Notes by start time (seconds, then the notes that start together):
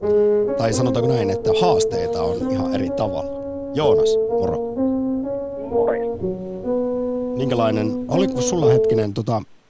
0.01 G#3
0.46 C#4
0.72 C4
0.96 A#3
1.43 A3
1.91 A#3
2.39 C4
2.85 C#4
3.81 A3
4.28 A#3
4.76 C4
5.23 C#4
5.71 A#3
6.21 F#3
6.63 B3
8.11 C4
8.34 B3
8.60 A3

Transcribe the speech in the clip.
Tai sanotaanko näin, että haasteita on ihan eri tavalla. Joonas, moro. Morjesta. Minkälainen, oliko sulla hetkinen, tota,